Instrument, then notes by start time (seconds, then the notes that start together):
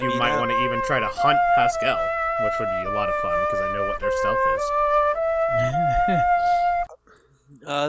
flute
0.00 C5
1.16 F5
1.71 E5
2.84 D5
4.01 C5
4.56 D5
5.14 E5
5.71 F5